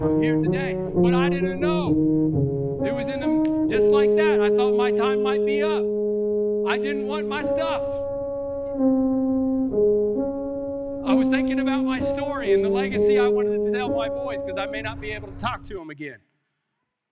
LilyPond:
\new Staff \with { instrumentName = "tuba" } { \time 4/4 \tempo 4 = 130 dis4 fis4 f4 fis8 f8 | dis4 cis4 cis'4 dis'4 | gis1~ | gis1 |
cis'2. c'4~ | c'4 gis4 cis'2 | c'2 cis'4 g4 | gis2 cis'2 | }